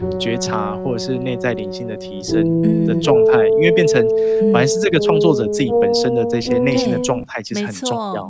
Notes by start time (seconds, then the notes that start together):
0.00 F#3
2.28 E3
3.03 A3
4.94 G#3
5.68 A#3
6.46 B3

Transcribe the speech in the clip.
觉察或者是内在灵性的提升的状态，嗯，因为变成反而是这个创作者自己本身的这些内心的状态，其实很重要。